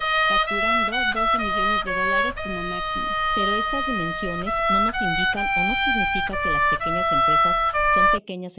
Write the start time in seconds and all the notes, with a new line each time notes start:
0.00 D#5
0.46 E5
0.91 F#5
1.15 E5
1.38 D#5
1.85 C#5
2.36 D#5
4.45 E5
4.92 F#5
5.36 G5
6.32 D5
6.79 E5
7.73 D5